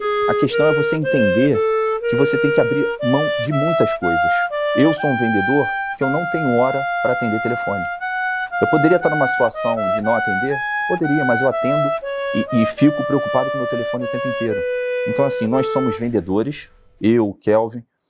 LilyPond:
\new Staff \with { instrumentName = "clarinet" } { \time 4/4 \tempo 4 = 120 gis'4 ais'4 c''4 a'4 | ais'2 d''4 e''4 | f''4 d''4 g''2 | f''1 |
fis''4 f''4 fis''4 dis''8 e''8 | fis''4 gis''4 fis''4 e''4 | cis''4 dis''8 d''2~ d''8 | cis''4 b'2 a'4 | }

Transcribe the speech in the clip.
A questão é você entender que você tem que abrir mão de muitas coisas. Eu sou um vendedor que eu não tenho hora para atender telefone. Eu poderia estar numa situação de não atender? Poderia, mas eu atendo e, e fico preocupado com o meu telefone o tempo inteiro. Então, assim, nós somos vendedores, eu, Kelvin,